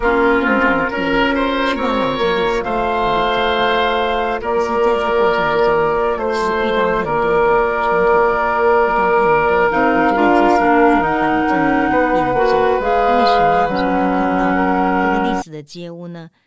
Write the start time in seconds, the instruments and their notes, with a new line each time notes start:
0.00 bassoon A#3, clarinet C#4, oboe F4, flute A#4
0.45 bassoon C4
0.87 bassoon C#4, clarinet F4, oboe A#4
1.35 oboe C5
1.75 bassoon C4, oboe C#5
2.18 bassoon A#3
2.63 bassoon A3, oboe C5, flute F5
4.41 bassoon A#3, oboe A#4, flute D5
6.16 bassoon A3, oboe C5, flute C5
7.04 bassoon A#3, oboe A#4, flute D5
9.70 bassoon C4, clarinet D#4, flute F5
10.14 bassoon D4, clarinet F4
10.58 bassoon A#3, clarinet D4
10.99 bassoon D#4, clarinet D#4, flute F#5
11.49 bassoon C#4
11.89 bassoon B3, oboe B4
12.33 bassoon A#3, clarinet F#4
12.79 bassoon G#3, clarinet G#4, flute F5
13.67 bassoon F#3, clarinet C#4, flute F#5
14.55 oboe A#4